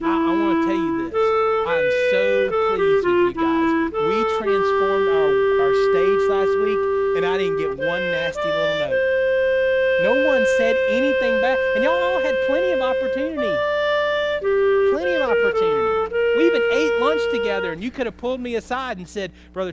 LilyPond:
\new Staff \with { instrumentName = "clarinet" } { \time 4/4 \tempo 4 = 108 e'2 a'4 b'4~ | b'8 a'8 g'8 f'8 e'4 a'4 | g'1~ | g'2 c''4 d''4 |
c''1~ | c''1 | d''2 g'4 c''8 ais'8 | a'4 ais'2. | }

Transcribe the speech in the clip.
I, I want to tell you this. I'm so pleased with you guys. We transformed our, our stage last week, and I didn't get one nasty little note. No one said anything bad. And y'all all had plenty of opportunity. Plenty of opportunity. We even ate lunch together, and you could have pulled me aside and said, Brother